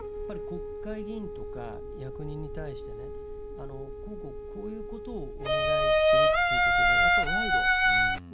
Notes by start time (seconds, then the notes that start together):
0.00 G#4
5.45 D#5
6.34 F5
7.25 F#5